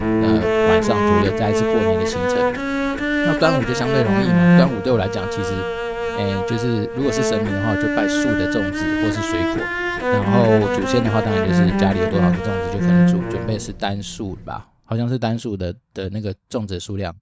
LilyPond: \new Staff \with { instrumentName = "cello" } { \time 4/4 \tempo 4 = 141 a,4 a4 gis4 a4~ | a4 b4 cis'4 d'4 | c'8 ais8 a8 g8 f4 ais4~ | ais1~ |
ais8 a4 d'2~ d'8~ | d'8 dis'4 e'4 f'4 b8 | g8 a8 b8 c'8 ais8 a8 f8 g8 | a8 f8 ais4 f4 ais,4 | }